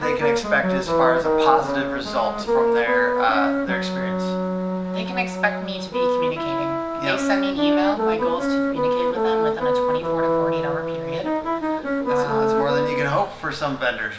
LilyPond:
\new Staff \with { instrumentName = "bassoon" } { \time 4/4 \tempo 4 = 147 b8 ais8 gis8 fis8 e4 dis4 | cis4 gis4 ais4 b4 | cis'4 fis2.~ | fis2~ fis8 b4 e'8~ |
e'4. cis'4 d'4 a8 | b8 cis'4 b4 a4 b8~ | b8 e2. dis'8 | e'8 dis'8 cis'8 b8 a4 b4 | }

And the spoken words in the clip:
they can expect as far as a positive result from their uh, their experience? They can expect me to be communicating. If Yeah. they send me an email, my goal is to communicate with them within a 24 to 48 hour period. That's, Um, that's more than you can hope for some vendors,